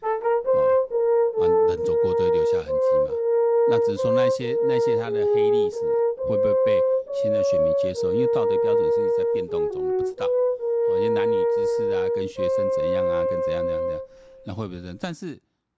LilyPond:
\new Staff \with { instrumentName = "horn" } { \time 4/4 \tempo 4 = 136 a'8 ais'8 c''4 ais'4 a'4 | ais'2 c''4 ais'4~ | ais'4 c''4 ais'4. gis'8~ | gis'4 ais'4 c''2 |
cis''2 ais'2~ | ais'4. gis'8 fis'4 b'4 | ais'1 | c''1 | }